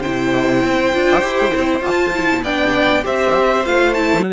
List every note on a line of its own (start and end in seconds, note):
0.00 0.63 C3
0.00 0.93 E4
0.00 2.42 C5
0.00 1.84 G5
0.63 0.93 C4
0.93 1.22 D4
0.93 1.20 F4
1.20 1.52 E4
1.20 1.51 G4
1.51 1.80 C4
1.51 1.82 E4
1.80 2.41 F4
1.80 2.12 F4
1.80 2.43 A5
2.14 2.44 E4
2.42 3.03 B3
2.42 3.02 D4
2.42 3.04 D5
2.42 3.04 G5
3.02 3.65 C4
3.02 3.63 G4
3.02 4.23 C5
3.02 3.66 E5
3.65 4.23 A3
3.65 3.95 F4
3.65 3.93 F5
3.93 4.23 E4
3.93 4.23 A5